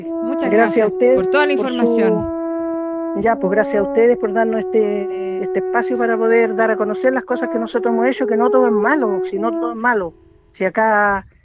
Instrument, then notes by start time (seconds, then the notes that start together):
horn
0.00 E4
0.84 F#4
1.63 E4
3.27 C#4
4.08 F#4
7.29 E4
7.72 F#4
8.15 G#4
8.91 F#4
9.35 E4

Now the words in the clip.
Muchas gracias, a ustedes por toda la información. Ya, pues gracias a ustedes por darnos este, este espacio para poder dar a conocer las cosas que nosotros hemos hecho, que no todo es malo, si no todo es malo. Si acá